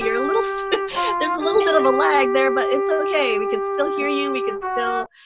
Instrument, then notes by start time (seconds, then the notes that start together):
trombone
0.00 G4
0.95 F4
1.40 G4
4.61 F#4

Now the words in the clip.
You're a little there's a little bit of a lag there, but it's okay. We can still hear you. We can still